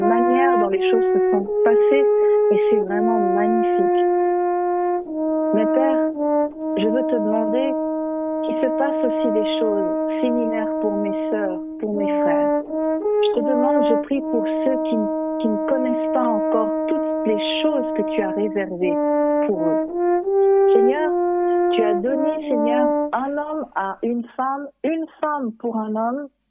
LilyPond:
\new Staff \with { instrumentName = "horn" } { \time 4/4 \tempo 4 = 83 f'4 fis'4 gis'2 | f'2. dis'4~ | dis'8 d'8 dis'2.~ | dis'1~ |
dis'8 d'4 dis'8 gis'8 d'4 dis'8~ | dis'1~ | dis'2 d'4 dis'8 f'8 | g'4 f'4. dis'8 d'4 | }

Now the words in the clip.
manière dont les choses se sont passées, et c'est vraiment magnifique. Mais Père, je veux te demander qu'il se passe aussi des choses similaires pour mes sœurs, pour mes frères. Je te demande, je prie pour ceux qui qui ne connaissent pas encore toutes les choses que tu as réservées pour eux. Seigneur, tu as donné, Seigneur, un homme à une femme, une femme pour un homme,